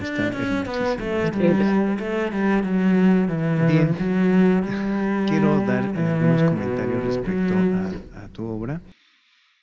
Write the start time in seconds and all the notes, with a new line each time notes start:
0.00 D4
0.33 C#4
0.65 B3
0.99 A3
1.32 G3
1.99 A3
2.32 G3
2.63 F#3
3.28 E3
3.98 F#3
4.62 G3
5.95 E3
6.56 B2
7.26 F#3